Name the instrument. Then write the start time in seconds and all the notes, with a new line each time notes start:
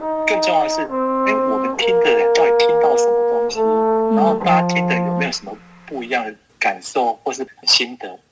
trombone
0.00 D#4
0.88 C4
1.79 A#3
3.52 A3
4.42 F3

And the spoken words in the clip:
更重要的是，哎，我们听的人到底听到什么东西？然后大家听的有没有什么不一样的感受或是心得？